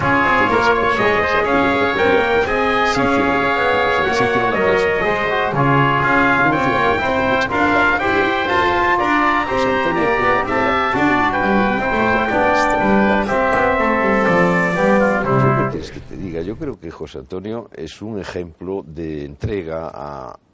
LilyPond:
<<
  \new Staff \with { instrumentName = "trumpet" } { \time 4/4 \tempo 4 = 122 cis''2 dis''4 f''4 | g''4 gis''4 f''2~ | f''16 fis''4 dis''2 cis''8.~ | cis''16 f''4 g''2 f''8.~ |
f''16 g''4 a''4 ais''4.~ ais''16~ | ais''4~ ais''16 a''4.~ a''16 g''4~ | g''2. e''4~ | e''4 d''2 c''4 | }
  \new Staff \with { instrumentName = "oboe" } { \time 4/4 gis'4 ais'8 cis''4 c''8 cis''4~ | cis''4 dis''4 cis''2~ | cis''2~ cis''16 c''4 gis'8.~ | gis'4~ gis'16 cis''4 c''4 ais'8.~ |
ais'16 c''2 d''4 c''8.~ | c''16 d''4 e''4 d''8. b'4 | c''4 d''4 b'4 g'4 | a'2 g'8 f'8 e'4 | }
  \new Staff \with { instrumentName = "trombone" } { \time 4/4 f'2 gis'2 | ais'4 gis'2.~ | gis'16 fis'4 ais'4 gis'8 fis'8 f'8.~ | f'2~ f'16 e'4 f'8.~ |
f'16 g'4 f'2 g'8.~ | g'2~ g'16 fis'4.~ fis'16 | e'4 d'2 c'4~ | c'2 b4 g4 | }
  \new Staff \with { instrumentName = "double bass" } { \time 4/4 cis'8 c'8 ais4 gis4 cis'4 | c'8 ais8 c'4 cis'4~ cis'16 b8.~ | b16 ais4 fis4 gis4 cis8.~ | cis16 cis'4 c'8 ais8 c'4 d'8.~ |
d'16 e'4 f'4 d'4 c'8.~ | c'16 ais8 b8 c'4 d'4 g8. | c'16 a8. b4 g4 c'8 b8 | a8 g8 f4 g4 c4 | }
>>